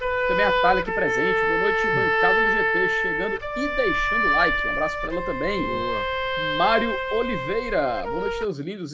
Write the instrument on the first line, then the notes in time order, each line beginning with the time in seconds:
oboe
0.00 B4
0.86 A4
3.41 D5
5.10 C5
8.04 A#4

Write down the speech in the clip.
Também a Thalia aqui presente. Boa noite, bancada do GT, chegando e deixando o like. Um abraço para ela também. Boa. Mário Oliveira. Boa noite, seus lindos.